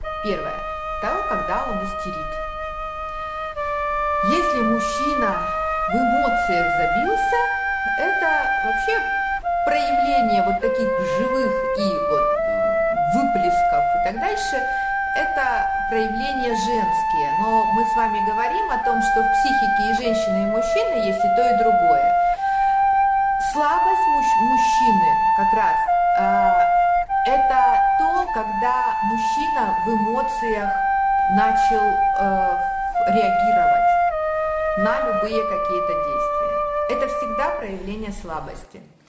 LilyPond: \new Staff \with { instrumentName = "flute" } { \time 4/4 \tempo 4 = 51 dis''2. d''4~ | d''8 dis''8 f''4 g''2 | f''4 c''4 d''8 e''8 f''4 | g''2 a''2 |
g''4 e''4 f''4 g''4 | a''2 f''4 g''4 | a''2 g''2 | f''4 dis''4 d''2 | }